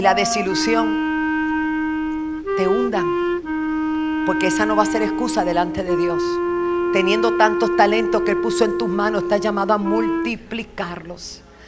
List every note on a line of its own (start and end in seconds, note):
0.00 0.45 A#3
0.45 2.42 D#4
2.43 2.92 G4
2.92 3.41 F4
3.41 5.84 D#4
5.84 9.77 F4
9.81 10.30 E4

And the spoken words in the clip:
la desilusión te hundan. Porque esa no va a ser excusa delante de Dios. Teniendo tantos talentos que Él puso en tus manos, está llamado a multiplicarlos.